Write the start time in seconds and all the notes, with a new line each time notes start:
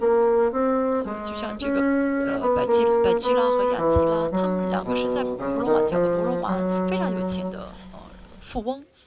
0.00 A#3
0.52 C4
1.04 G#3
1.60 C#4
2.40 B3
2.66 A#3
3.22 B3
3.77 E3
4.30 F#3
4.83 B2
5.38 C#3
5.64 D#3
5.90 F3
6.47 F#3